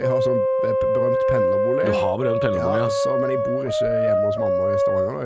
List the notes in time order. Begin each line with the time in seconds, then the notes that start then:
0.00 C5
2.18 C#5
3.66 D#5
4.36 C#5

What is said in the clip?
Jeg har sånn berømt pendlerbolig. Du har berømt pendlerbolig, ja, ja. så, Men jeg bor ikke hjemme hos mamma i Stavanger, da.